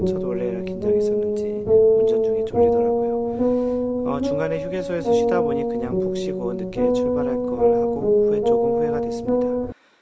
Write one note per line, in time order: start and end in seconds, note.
0.00 0.81 F#3
0.81 1.66 G#3
1.66 2.50 A3
2.54 3.38 A#3
3.38 4.20 B3
4.20 5.04 C#4
5.04 5.89 A#3
5.90 6.75 F#3
6.76 7.57 B3
7.57 8.00 A#3
8.01 8.42 G#3
8.42 9.26 A#3
9.26 9.68 B3